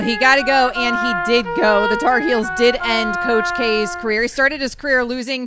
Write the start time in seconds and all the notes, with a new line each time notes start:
0.00 G#4
0.37 F#4
0.73 F4
1.44 A#4
2.09 G#4
2.42 F#4
2.78 F4